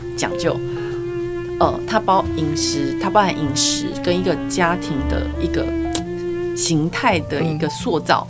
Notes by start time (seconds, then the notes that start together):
0.00 F4
2.11 E4
3.20 D4
3.91 C#4
4.66 D4
5.34 E4
6.04 F4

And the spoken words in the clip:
讲究，呃，它包饮食，它包含饮食跟一个家庭的一个形态的一个塑造。